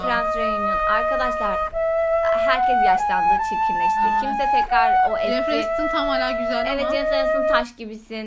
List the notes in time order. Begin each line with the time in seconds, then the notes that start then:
0.00 D#5
1.72 E5
2.55 F#5
2.98 G#5
3.38 A5
4.23 G#5
4.68 F#5
5.07 E5
6.78 D#5